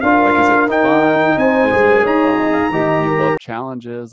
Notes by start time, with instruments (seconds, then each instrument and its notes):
0.00 tuba D4, trombone F4, horn A#4, trumpet F5
0.67 tuba D#4, trombone D#4, trumpet G5
1.35 tuba C4, horn C5, trumpet G#5
1.70 tuba G#3, trombone G#4
2.02 tuba D#4, horn C#5, trumpet A#5
2.37 horn D#5
2.52 horn F5
2.69 tuba D#3, trombone G4, horn D#5
3.07 horn A#4